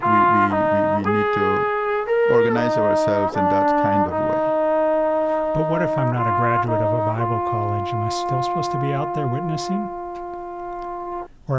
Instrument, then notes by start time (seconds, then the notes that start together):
trombone
0.01 F4
0.50 D#4
1.04 G#4
2.07 A#4
2.56 D#4
3.34 D4
4.10 D#4
6.16 F4
6.67 D#4
7.17 F4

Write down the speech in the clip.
we, we, we, we need to organize ourselves in that kind of way. But what if I'm not a graduate of a Bible college? Am I still supposed to be out there witnessing? Or